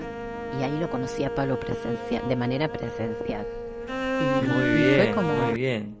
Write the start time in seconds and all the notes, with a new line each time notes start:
0.00 A#3
3.87 C4
4.45 D4
4.99 A#3